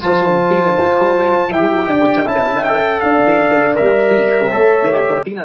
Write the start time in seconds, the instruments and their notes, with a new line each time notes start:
0.00 tuba F3, trombone F4, horn C5, trumpet A5
0.77 tuba F4
1.50 tuba E4, trombone G4, horn E5, trumpet G5
1.86 tuba D4, horn D5
2.24 tuba C#4, trombone E4, horn E5, trumpet A5
2.64 trombone A4, trumpet G5
3.00 tuba D4, horn D5, trumpet F5
3.75 tuba G3, trombone A#4, trumpet E5
4.51 tuba A3, trombone A4, horn C#5
4.91 trombone G4